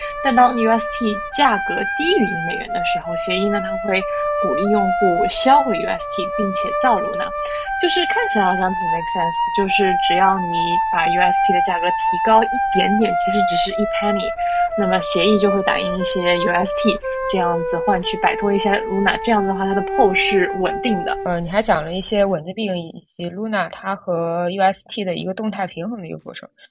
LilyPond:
\new Staff \with { instrumentName = "flute" } { \time 4/4 \tempo 4 = 90 d''2 g''2 | f''8 e''4. d''4 f''4 | e''4 d''2~ d''8 g''8~ | g''4 a''8 ais''4 g''4 a''8~ |
a''8 g''4 a''4 g''4 f''8~ | f''8 e''4 f''8 e''8 d''4. | c''4 d''8 c''8 b'4 a'4~ | a'4 g'2. | }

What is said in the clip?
但当 UST 价格低于一美元的时候，协议呢它会 鼓励用户销毁 UST，并且造 Luna。就是看起来好像挺 make sense，的就是只要你把 UST 的价格提高一点点，其实只是一 penny，那么协议就会打印一些 UST。这样子换取摆脱一些 Luna，这样子的话，它的 PO 是稳定的。呃，你还讲了一些稳定币以及 Luna 它和 UST 的一个动态平衡的一个过程。